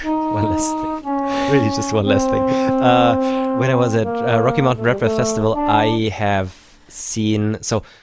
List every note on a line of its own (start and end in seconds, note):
0.00 1.00 D#4
1.00 2.00 C#4
2.00 3.99 C4
3.99 4.74 A#3
4.75 4.87 A3
4.88 5.00 G3
5.00 5.50 A3
5.51 6.01 D4